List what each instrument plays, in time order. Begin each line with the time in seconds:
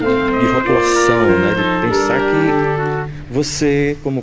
0.00 tuba A3, viola C4, trumpet C5, oboe F5
0.32 oboe D#5
0.64 tuba A#3, viola F4, oboe D5
0.95 trumpet A#4
1.25 tuba F3, oboe C5
1.56 viola D#4, trumpet A4
1.83 tuba G3, viola D4
1.89 oboe A#4
2.17 trumpet G4
2.46 tuba D3, oboe A4
2.77 trumpet F#4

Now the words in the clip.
de, de rotulação, né? De pensar que você, como